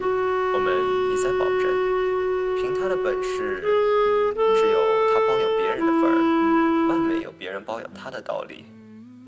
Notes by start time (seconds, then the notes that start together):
0.00 F#4
3.61 G#4
4.35 A4
5.77 E4